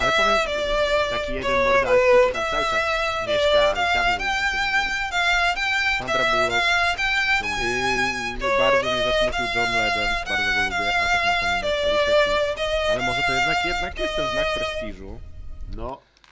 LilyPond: \new Staff \with { instrumentName = "violin" } { \time 4/4 \tempo 4 = 129 e''4 d''2 cis''4 | b'4 e''2 d''4 | f''4 g''2 f''4 | g''4 e''4 f''4 g''4 |
gis''2 cis''4 dis''4 | f''2 fis''4 f''4~ | f''4 d''2 dis''4 | f''2 dis''2 | }